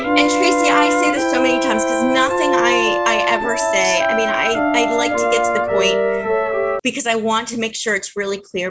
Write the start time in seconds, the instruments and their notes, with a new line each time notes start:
0.00 tuba D4, trombone F4, horn B4, trumpet F5
1.13 tuba E4, trombone E4, horn C5, trumpet G5
2.27 trombone F4, tuba F4, trumpet A5
2.83 horn D5
3.40 tuba C#4, trombone E4, horn E5
3.99 trumpet G5
4.53 trombone D4, tuba D4, trumpet F5
5.09 tuba A#3, trombone F4, horn D5
5.67 tuba G3, trombone A#4, trumpet E5
6.22 tuba A3, trombone A4, horn C#5
6.52 trombone G4